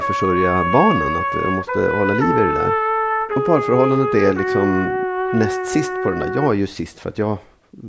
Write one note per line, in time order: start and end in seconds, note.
0.00 1.64 C#5
1.67 2.20 B4
2.20 3.29 A4
3.29 4.35 G#4
4.35 6.54 F#4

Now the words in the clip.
försörja barnen. Att jag måste hålla liv i det där. Och parförhållandet är liksom näst sist på den där. Jag är ju sist för att jag